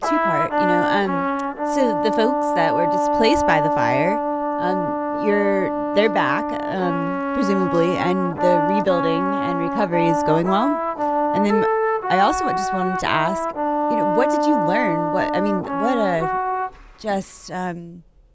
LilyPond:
\new Staff \with { instrumentName = "trombone" } { \time 4/4 \tempo 4 = 115 e'4 d'4 cis'4 d'4~ | d'1~ | d'1~ | d'4 cis'2. |
d'4 cis'2 d'4 | e'4 d'4 a'4 fis'4~ | fis'4 e'4 d'2~ | d'2 cis'4 fis'4 | }